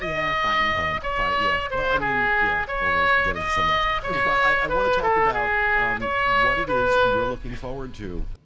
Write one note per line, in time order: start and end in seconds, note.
0.00 1.00 D#5
1.03 1.69 C#5
1.70 2.00 C5
2.00 2.66 G#4
2.68 3.34 C#5
3.34 4.01 D#5
4.03 4.69 C#5
4.69 5.02 B4
5.02 5.33 A4
5.33 6.00 G#4
6.00 6.67 C#5
6.67 7.34 B4